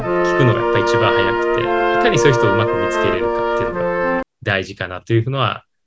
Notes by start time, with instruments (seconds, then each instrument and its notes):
0.00 bassoon F3, clarinet F4, oboe A4, flute D#5
0.52 bassoon A#3, oboe A#4, flute D5
1.35 flute D#5
1.59 bassoon A3, oboe C5, flute F5
2.12 bassoon A#3, oboe A#4, flute D5
2.66 oboe C5, flute D#5
2.91 bassoon A3
3.17 bassoon A#3, oboe A#4, flute D5
3.71 bassoon F3, oboe A4, flute C5
4.00 clarinet C4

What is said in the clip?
聞くのがやっぱ一番早くて、いかにそういう人をうまく見つけれるかっていうのが大事かなというのは